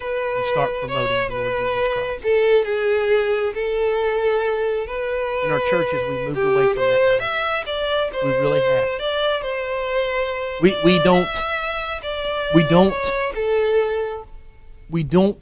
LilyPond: \new Staff \with { instrumentName = "violin" } { \time 4/4 \tempo 4 = 135 b'2 cis''4 b'4~ | b'4 a'4 gis'2 | a'2. b'4~ | b'2~ b'16 g'4 c''8.~ |
c''16 e''4 d''4 c''4.~ c''16~ | c''16 d''4 c''2~ c''8. | d''4 e''2 d''4~ | d''4 cis''4 a'2 | }